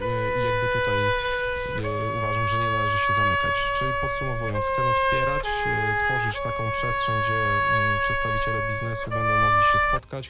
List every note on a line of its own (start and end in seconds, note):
0.00 1.82 B4
1.83 4.53 C#5
4.53 5.43 C5
5.43 6.33 G#4
6.33 9.06 C#5
9.10 9.99 D5